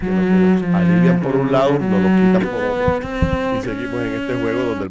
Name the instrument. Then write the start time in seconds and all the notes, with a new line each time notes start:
cello
0.01 F#3
0.61 F3
1.21 C#3
1.80 F#3
2.44 B3
3.02 C4
3.66 C#4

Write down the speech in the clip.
que lo que nos alivian por un lado, nos los quitan por otro y seguimos en este juego donde el